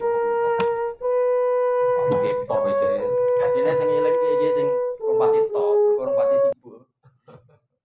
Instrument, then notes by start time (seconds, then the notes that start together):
horn
0.00 A#4
1.00 B4
2.48 C#5
2.99 B4
5.00 A4
5.49 G#4
6.03 C#5